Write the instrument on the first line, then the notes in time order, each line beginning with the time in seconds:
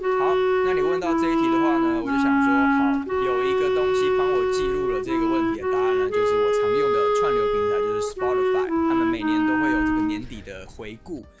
clarinet
0.00 F#4
1.02 E4
2.03 C#4
3.06 F#4
5.05 E4
5.59 F#4
6.09 G#4
8.16 F#4
8.66 E4
9.17 D#4